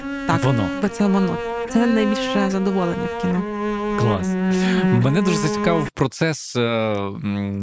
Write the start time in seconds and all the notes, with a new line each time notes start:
0.00 C#4
0.86 A#3
1.68 C4
2.51 A#3
3.35 G#3
4.18 F#3
5.02 G#3